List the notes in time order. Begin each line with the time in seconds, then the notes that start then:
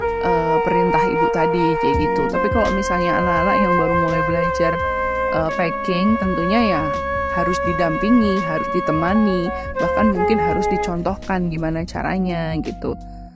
0.00 A#4
2.32 C5
5.47 C#5
9.74 C5
10.15 G#4